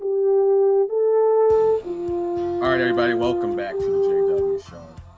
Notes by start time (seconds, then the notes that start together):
0.00 G4
0.88 A4
1.85 F4
3.70 G4